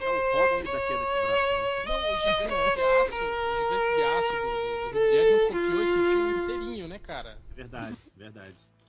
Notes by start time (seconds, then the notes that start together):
0.00 C5
0.65 C#5
1.86 D#5
2.49 C#5
2.76 C5
3.11 A#4
4.92 A4
5.52 F4